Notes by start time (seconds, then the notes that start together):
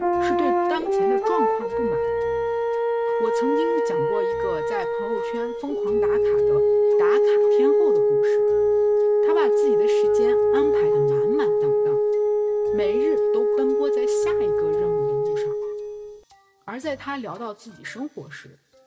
0.00 F4
0.84 G4
1.22 A4
1.61 A#4
5.68 G#4